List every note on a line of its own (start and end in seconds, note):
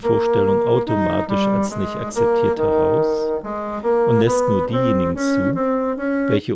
0.02 0.86 A#3
0.86 1.28 D#4
1.28 1.69 G3
1.69 2.12 G#3
2.15 2.55 A#3
2.55 3.40 D#3
3.43 3.82 G#3
3.82 4.24 A#3
4.25 4.67 B3
4.71 5.14 C4
5.14 5.54 C#4
5.54 5.97 C4
5.97 6.39 C#4